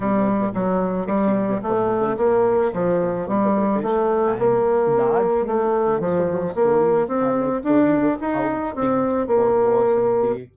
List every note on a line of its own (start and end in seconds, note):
0.00 0.51 G3
0.54 1.06 F#3
1.06 1.61 G3
1.62 2.16 A3
2.17 2.71 A#3
2.73 3.28 F3
3.28 3.82 G3
3.82 4.37 A3
4.38 5.46 A#3
5.46 6.00 A3
6.00 6.54 F3
6.54 7.07 A#3
7.07 7.62 C4
7.63 8.18 D4
8.20 8.75 D#4
8.75 9.27 C4
9.27 10.36 A#3